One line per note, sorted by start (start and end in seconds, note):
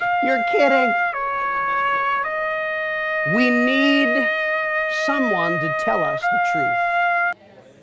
0.00 1.13 F5
1.13 2.23 C#5
2.23 6.20 D#5
6.22 7.33 F5